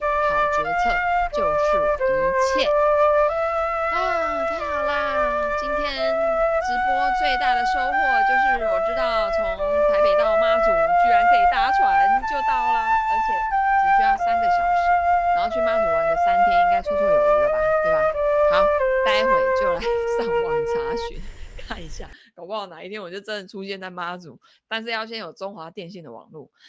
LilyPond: \new Staff \with { instrumentName = "flute" } { \time 4/4 \tempo 4 = 91 d''4 f''4 d''4 c''4 | d''4 e''2 d''4~ | d''4 e''4 fis''2 | g''4 e''4. d''4 e''8~ |
e''8 f''4 g''4 a''4.~ | a''8 g''4 f''2 e''8~ | e''8 f''4 d''4 dis''4 d''8~ | d''8 c''4. ais'2 | }